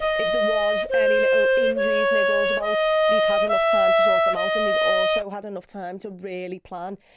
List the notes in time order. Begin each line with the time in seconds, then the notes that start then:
0.00 D#5
0.89 C5
1.75 C#5
2.61 D#5
3.48 E5
4.35 D#5